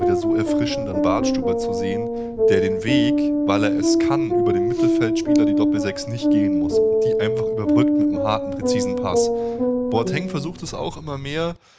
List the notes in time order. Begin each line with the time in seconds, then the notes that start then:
0.00 F4
0.21 E4
0.46 D4
0.68 C#4
0.93 D4
1.19 C4
1.42 A#3
2.37 A3
2.87 D4
3.81 E4
4.29 F4
4.76 E4
5.26 D4
5.73 C#4
6.21 D4
6.70 A3
7.64 D4
8.13 C#4
8.61 B3
9.11 A#3
9.58 B3
10.03 F#3